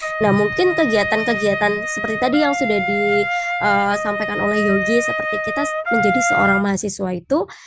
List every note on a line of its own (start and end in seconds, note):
0.01 2.32 D#5
2.32 3.88 F5
3.90 5.84 D#5
5.85 6.63 F5